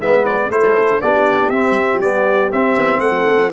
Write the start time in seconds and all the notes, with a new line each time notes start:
0.00 G#3 B3 B4 E5
0.25 D5
0.49 A3 E4 A4 C5
1.01 B3 D4 G4 D5
1.49 C4 E5
1.99 G3 B3 D5
2.52 C4 E5
2.76 B3
2.99 A3 A4 F#5